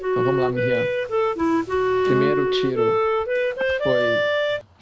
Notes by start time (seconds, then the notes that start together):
0.00 F#4
0.53 B4
1.09 A4
1.36 E4
1.67 F#4
2.73 A4
3.26 B4
3.56 C5
3.79 D5